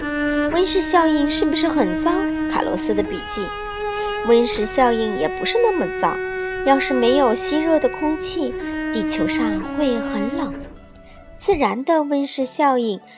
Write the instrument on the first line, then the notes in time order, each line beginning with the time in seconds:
cello
0.00 D4
0.54 D#4
3.04 G#4
4.57 F#4
8.60 D#4
9.62 C#4